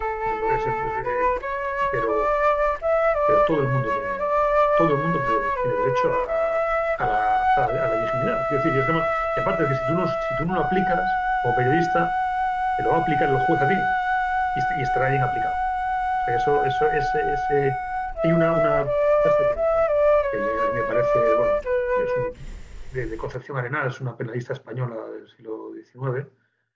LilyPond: \new Staff \with { instrumentName = "flute" } { \time 4/4 \tempo 4 = 86 a'4. b'8 cis''4 d''4 | e''8 d''8 cis''4 d''4 cis''4 | b'4 e''4 fis''4 e''4~ | e''2. fis''4~ |
fis''1~ | fis''1~ | fis''2 e''4 d''4 | e''8 d''8 cis''4 d''4 b'4 | }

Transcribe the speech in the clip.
Eh, pero, pero todo el mundo tiene, todo el mundo tiene derecho a, la, dignidad. Es decir, y, aparte de que si tú, no, si tú no lo aplicas como periodista, te lo va a aplicar el juez a ti y, estará bien aplicado. O sea, eso, eso, ese, ese, hay una, una frase que, vamos, que me parece, bueno, es de, Concepción Arenal, es una penalista española del siglo XIX,